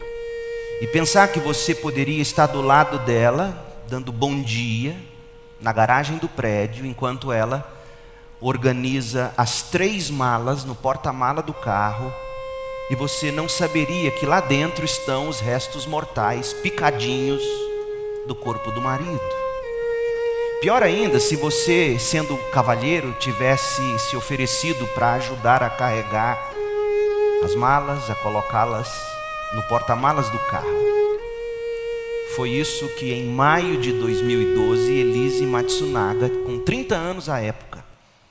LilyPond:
\new Staff \with { instrumentName = "viola" } { \time 4/4 \tempo 4 = 52 ais'2 c''4 ais'4~ | ais'1~ | ais'2 c''2~ | c''2 gis'2 |
cis''8 c''8 ais'4 gis'8 ais'8 c''4 | cis''4 c''4 cis''4 gis'4 | cis''4 dis''4 cis''8 gis'8 ais'4~ | ais'4 fis'2. | }